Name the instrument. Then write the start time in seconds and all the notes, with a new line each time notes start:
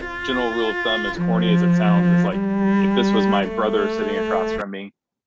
cello
0.00 F4
1.17 F3
2.31 G3
3.44 A3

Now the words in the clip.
general rule of thumb as corny as it sounds is like if this was my brother sitting across from me